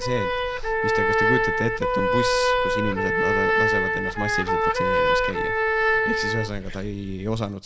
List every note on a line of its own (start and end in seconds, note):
0.00 0.59 B4
0.63 1.80 A4
1.80 2.95 B4
2.95 4.13 A4
4.15 4.44 G#4
4.46 4.74 A4
4.74 5.33 B4
5.33 6.51 A4